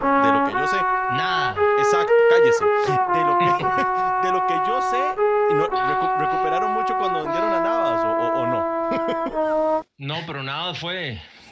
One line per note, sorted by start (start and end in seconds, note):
0.01 0.52 C#4
0.52 1.55 F#4
1.55 2.07 G#4
2.07 2.59 A#4
2.61 2.86 G#4
2.86 3.08 F#4
3.08 3.60 F4
3.62 5.16 F#4
5.16 5.68 G#4
5.70 7.24 F#4
7.24 9.31 E4
9.32 9.82 D#4